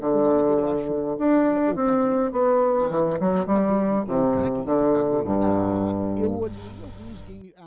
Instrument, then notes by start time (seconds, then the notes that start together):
bassoon
0.00 D3
1.18 D4
1.75 C4
2.32 B3
2.90 E3
3.19 F#3
3.46 G3
4.07 C3
4.65 D3
5.24 G2